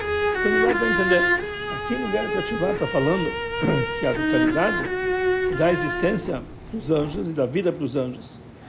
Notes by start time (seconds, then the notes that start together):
0.00 G#4
0.34 F#4
0.72 F4
1.39 G#4
2.77 A#4
4.15 D#4
4.50 F4
4.86 F#4
5.52 F4